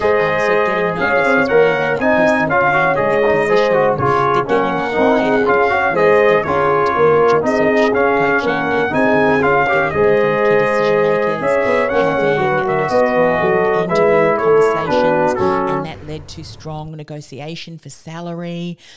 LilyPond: <<
  \new Staff \with { instrumentName = "trumpet" } { \time 4/4 \tempo 4 = 121 dis''2 f''4 fis''4 | gis''4 f''4 dis''2 | cis''4 fis''2 f''4 | dis''4 cis''2 dis''4 |
f''4 fis''4 gis''4 f''4 | dis''2. e''4 | fis''4. e''8 dis''2 | e''4 cis''4 b'4 a'4 | }
  \new Staff \with { instrumentName = "horn" } { \time 4/4 c''2 cis''2 | dis''4 cis''2 c''4 | gis'4 ais'4. gis'4 cis''8 | c''4 gis'4 ais'4 gis'4~ |
gis'4 ais'4 gis'4. cis''8 | c''2. cis''4~ | cis''4 b'8 ais'8 b'4 a'4 | b'4 a'4 fis'2 | }
  \new Staff \with { instrumentName = "trombone" } { \time 4/4 gis'2. ais'4 | dis'4 f'8 fis'8 gis'8 dis'8 gis'8 fis'8 | f'4 cis'4 dis'4 f'8 fis'8 | gis'4 f'2 dis'4 |
cis'2 dis'4 f'8 g'8 | gis'1 | cis'4 fis'2. | e'2 d'4 cis'4 | }
  \new Staff \with { instrumentName = "tuba" } { \time 4/4 gis2 cis'8 c'8 ais4 | c'4 cis'4 gis2 | cis4 ais4 c'4 cis'4 | gis4 cis'4 ais4 c'4 |
cis'4 ais4 c'4 cis'4 | gis2. cis'8 b8 | ais8 gis8 fis4 b4 fis4 | gis4 a4 b4 fis4 | }
>>